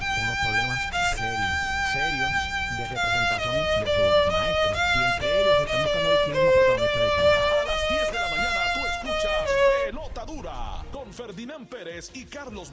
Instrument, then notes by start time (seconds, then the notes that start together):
violin
0.00 G5
0.92 F5
1.16 G5
2.95 F5
3.38 D#5
3.86 D5
4.29 D#5
4.74 F5
5.21 D5
5.66 D#5
5.85 D5
6.33 C5
6.77 D5
7.65 D#5
8.13 F5
9.05 D#5
9.45 C#5